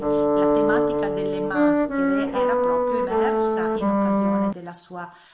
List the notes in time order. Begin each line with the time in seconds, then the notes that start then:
0.00 D3
1.52 D4
1.88 C#4
2.32 B3
3.08 A3
3.79 G3